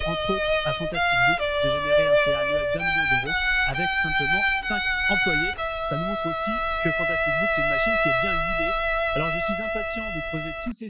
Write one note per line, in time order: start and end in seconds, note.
0.00 0.93 D#5
0.93 1.39 F5
1.39 2.78 D5
2.78 3.25 G5
3.26 3.72 F#5
3.74 4.62 G5
4.62 5.55 F#5
5.57 10.69 E5